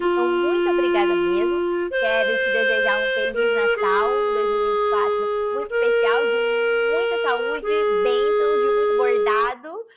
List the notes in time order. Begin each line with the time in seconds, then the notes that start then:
0.00 F4
1.90 C5
3.33 A#4
3.76 G#4
5.69 A#4
7.62 G#4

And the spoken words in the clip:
Então, muito obrigada mesmo. Quero te desejar um feliz Natal, um 2024 muito especial, de muita saúde, bênçãos, de muito bordado,